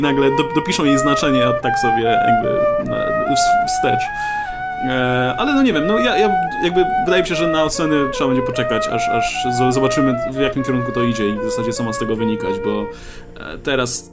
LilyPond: \new Staff \with { instrumentName = "flute" } { \time 4/4 \tempo 4 = 148 ais'2 dis''4 d''4 | g''4 f''4 d''4 dis''4 | f''4 fis''4 gis''4 fis''4~ | fis''2 dis''4 fis''4 |
gis''8 fis''4 e''8 dis''4 cis''4 | b'4 dis''4 f''4 fis''4 | dis''4 e''8 dis''8 cis''2 | b'4 cis''4 ais'2 | }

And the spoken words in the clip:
nagle do, dopiszą jej znaczenie, a tak sobie jakby wstecz. E, ale no nie wiem, no ja, ja jakby wydaje mi się, że na oceny trzeba będzie poczekać, aż, aż zobaczymy w jakim kierunku to idzie i w zasadzie co ma z tego wynikać, bo e, teraz,